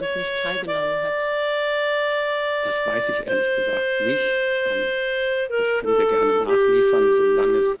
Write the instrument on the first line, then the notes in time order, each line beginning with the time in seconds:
clarinet
0.00 C#5
0.66 D5
3.26 C5
5.49 A#4
5.83 A4
6.46 G4